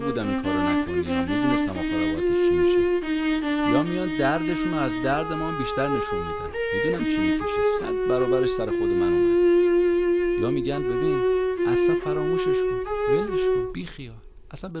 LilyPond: \new Staff \with { instrumentName = "viola" } { \time 4/4 \tempo 4 = 140 ais8 c'8 d'4 f'8 c'8 d'4 | dis'4 f'2 dis'4 | d'4 dis'2. | gis'2.~ gis'16 ais'8.~ |
ais'16 dis'4 gis'4 fis'4.~ fis'16~ | fis'16 f'2.~ f'8.~ | f'4 fis'2 f'4 | fis'2 gis'4 fis'4 | }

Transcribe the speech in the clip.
بودم این کارو نکنی. یا می‌دونستم آخر چی میشه. یا میان دردشون از درد ما بیشتر نشون میدن. می‌دونم چی می‌کشی. صد برابرش سر خود من اومده. یا میگن ببین اصلا فراموشش کن. ولش کن. بی خیال. اصلا به